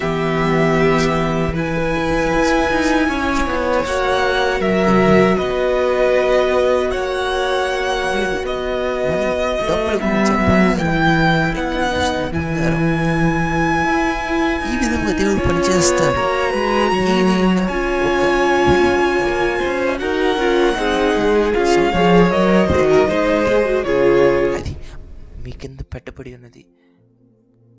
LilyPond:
<<
  \new Staff \with { instrumentName = "violin" } { \time 4/4 \tempo 4 = 78 e''2 gis''2~ | gis''4 fis''4 e''4 dis''4~ | dis''4 fis''2 dis''4~ | dis''4 e''4 g''4 fis''4 |
gis''1~ | gis''4 ais''2 gis''4~ | gis''2 fis''2 | f''4 dis''2 cis''4 | }
  \new Staff \with { instrumentName = "violin" } { \time 4/4 g'2 b'2 | cis''2 ais'4 b'4~ | b'4 cis''2 b'4~ | b'1~ |
b'1 | cis''4. b'8 cis''2~ | cis''4. c''8 ais'4 gis'4~ | gis'8 cis''4 c''16 ais'16 c''4 gis'4 | }
  \new Staff \with { instrumentName = "viola" } { \time 4/4 b2 e'2~ | e'4 fis'2.~ | fis'1~ | fis'4 b4 e'4. dis'8 |
e'1 | f'4 fis'2 f'4~ | f'2 fis'8 f'8 dis'4 | f'8 gis'8 ais'8 fis'8 dis'8 gis'16 fis'16 f'4 | }
  \new Staff \with { instrumentName = "cello" } { \time 4/4 e2. e'8 dis'8 | cis'8 b8 ais4 fis4 b4~ | b4 ais2 b4~ | b8 a8 g8 fis8 e4 b4 |
e2 e'4 dis'4 | cis'8 b8 ais8 gis8 fis4 cis'4~ | cis'4 ais8 cis'8 dis'8 cis'8 c'8 gis8 | cis'8 f8 fis8 dis8 gis4 cis4 | }
>>